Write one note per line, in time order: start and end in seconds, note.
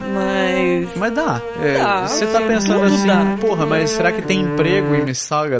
0.00 0.82 C4
0.82 2.09 A#3
2.09 2.51 A3
2.54 3.37 G3
3.37 4.22 A3
4.23 5.07 D3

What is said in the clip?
Mas Mas dá. É, Dá, você tá sim, pensando assim, dá, porra, mas será que tem emprego em Mississauga?